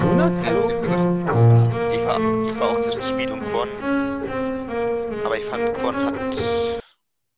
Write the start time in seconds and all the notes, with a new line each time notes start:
0.00 F3
0.42 A#3
0.86 F3
1.31 A#2
1.71 A#3
2.14 A3
2.55 A#3
2.98 C4
3.40 G#3
3.80 C#4
4.28 C4
4.68 A#3
5.10 G#3
5.53 A#3
5.75 C4
5.92 C#4
6.16 C4
6.39 A#3